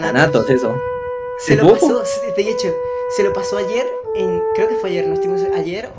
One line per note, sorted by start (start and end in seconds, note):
0.00 1.63 B4
1.63 2.43 C#5
2.43 4.04 B4
4.04 4.85 A4
4.85 5.66 G4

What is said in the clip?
Thanatos, eso. Se ¿El lo pasó, de hecho, se lo pasó ayer en, creo que fue ayer, no estoy muy seguro, ayer